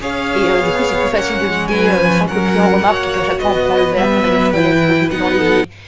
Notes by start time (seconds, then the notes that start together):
0.00 C#4 G#4 C#5 F5
0.58 B3
1.12 A#3 C#4 F#5
1.46 G#3
1.67 F#3 B4 G#5
1.99 F3
2.27 F#3 A#4 F#5
2.82 A#3 F#4 C#5
3.38 B3 B4 D#5
3.94 G3 B3 E5
4.25 F#3
4.52 E3 E4 G5
5.11 B3 D#4 F#5
5.37 A4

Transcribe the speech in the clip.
Et euh, du coup, c'est plus facile de vider euh, sans que le client remarque et qu'à chaque fois on prend le verre, qu'on aille aux toilettes pour vider dans l'évier,